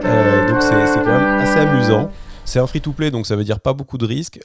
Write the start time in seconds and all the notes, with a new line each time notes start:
0.00 F#3 D4 A4 C5
0.53 D3 F#4
1.04 G3 G4 B4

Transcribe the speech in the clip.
donc c'est quand même assez amusant. C'est un free-to-play, donc ça veut dire pas beaucoup de risques.